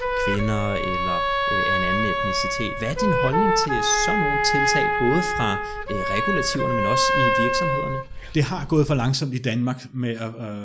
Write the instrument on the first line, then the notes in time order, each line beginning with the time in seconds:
oboe
0.00 B4
0.38 C#5
2.95 B4
3.31 A4
3.68 G#4
5.86 C#5
6.57 C5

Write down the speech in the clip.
kvinder eller øh, af en anden etnicitet. Hvad er din holdning til sådan nogle tiltag, både fra øh, regulativerne, men også i virksomhederne? Det har gået for langsomt i Danmark med at